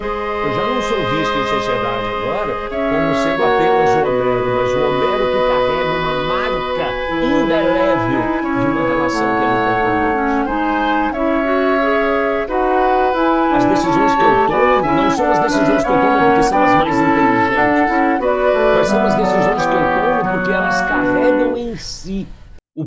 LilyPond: <<
  \new Staff \with { instrumentName = "flute" } { \time 4/4 \tempo 4 = 89 dis''1 | e''4 fis''4 dis''2~ | dis''2 gis''2~ | gis''4. fis''2 gis''8~ |
gis''8 e''2 fis''4 gis''8~ | gis''8 a''4 gis''4 fis''8 e''8 fis''8~ | fis''8 g''8 a''4 fis''4 d''4 | e''8 d''8 cis''2 b'4 | }
  \new Staff \with { instrumentName = "oboe" } { \time 4/4 c''1 | cis''2 b'2~ | b'1~ | b'8 cis''2. c''8~ |
c''8 cis''2 b'4.~ | b'8 cis''4 d''8 e''8 a'8 b'8 cis''8~ | cis''8 d''8 a'2 b'4~ | b'8 a'8 g'4 fis'2 | }
  \new Staff \with { instrumentName = "clarinet" } { \time 4/4 gis'1~ | gis'4 fis'2.~ | fis'2~ fis'8 e'4.~ | e'2~ e'8 dis'8 cis'8 dis'8~ |
dis'8 e'8 fis'8 gis'4 fis'4 e'8~ | e'4 g'8 fis'8 e'8 d'4 cis'8~ | cis'8 d'8 e'4 d'8 e'8 fis'4 | b2~ b8 ais8 d'4 | }
  \new Staff \with { instrumentName = "bassoon" } { \time 4/4 gis1 | cis'4 ais4 b2~ | b2~ b8 e4 e'8 | dis'8 cis'8 b8 a2 gis8~ |
gis8 cis'2 dis'4 e'8 | d'8 cis'8 a8 b8 cis'8 d'8 cis'8 b8 | ais8 b8 cis'4 d'8 cis'8 b8 a8 | g8 fis8 e4 fis4 b,4 | }
>>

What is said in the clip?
Eu já não sou visto em sociedade agora como sendo apenas o Homero, mas o Homero que carrega uma marca indelével de uma relação que ele tem com Deus. As decisões que eu tomo não são as decisões que eu tomo porque são as mais inteligentes, mas são as decisões que eu tomo porque elas carregam em si o